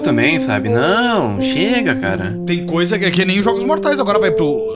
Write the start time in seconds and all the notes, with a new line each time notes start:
0.00 D4
0.31 C4
0.65 A#3
1.36 C4
2.03 F3
3.41 G3
4.10 A3